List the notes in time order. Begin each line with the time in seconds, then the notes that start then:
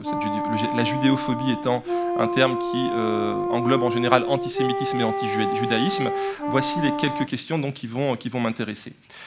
0.00 D4
1.81 F4
4.52 G4
6.36 D4